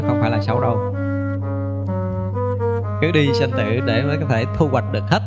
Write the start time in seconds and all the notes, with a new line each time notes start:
0.00 D4
0.45 B3
0.91 C#4
1.40 C#3
1.86 F#3
2.32 B3
2.58 A#3
2.82 G#3
3.24 A#3
3.51 C4
3.75 C#4
4.21 G#3